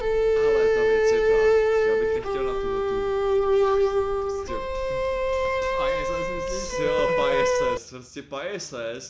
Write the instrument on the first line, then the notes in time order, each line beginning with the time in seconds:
viola
0.00 A4
2.23 G4
4.47 C5
6.69 B4